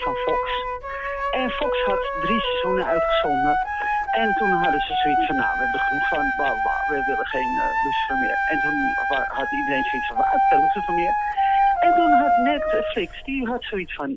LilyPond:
\new Staff \with { instrumentName = "flute" } { \time 4/4 \tempo 4 = 148 b'2 cis''2 | b'4 cis''4 b'4 e''4 | fis''4 gis''4 g''2 | fis''4 g''2.~ |
g''2 a''2 | g''2. gis''4~ | gis''4 g''4. gis''4. | g''4 f''2 dis''4 | }